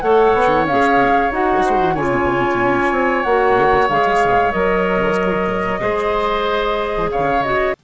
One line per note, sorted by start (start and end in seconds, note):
0.00 0.33 A3
0.00 0.66 A4
0.00 1.65 C#5
0.00 0.65 F#5
0.33 0.63 B3
0.63 1.28 C#4
0.63 1.32 F5
0.70 1.31 G#4
1.31 1.94 D#4
1.31 1.96 F#4
1.31 1.95 F#5
1.65 1.94 C5
1.94 2.59 C#3
1.94 3.26 F4
1.94 5.81 C#5
1.94 3.23 G#5
2.59 2.91 C#4
2.91 3.23 C4
3.23 3.89 A#3
3.23 3.88 F#4
3.23 3.87 F#5
3.88 4.53 G#3
3.88 4.52 G#4
3.88 4.51 F5
4.51 5.81 F#3
4.51 5.80 A#4
4.51 7.10 D#5
5.80 7.10 G#3
5.80 7.41 G#4
5.80 7.10 C5
7.11 7.74 C#3
7.11 7.74 C#5
7.11 7.42 F5
7.42 7.74 F#4
7.42 7.74 D#5